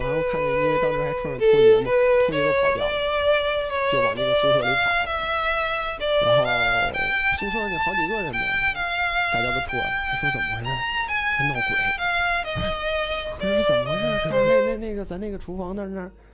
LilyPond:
\new Staff \with { instrumentName = "violin" } { \time 4/4 \tempo 4 = 130 b'2. a'4 | b'4 cis''4 d''2 | cis''4 d''4 f''4 e''4~ | e''4 d''4 f''4 g''4 |
a''2 g''4 f''4~ | f''4 g''2 ais''4 | gis''4 g''4 f''4 dis''4~ | dis''4 d''4 dis''4 c''4 | }